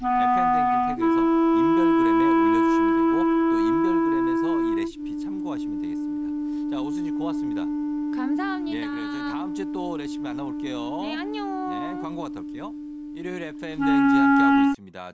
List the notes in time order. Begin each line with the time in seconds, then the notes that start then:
0.00 B3
0.97 E4
4.90 D4
13.77 C#4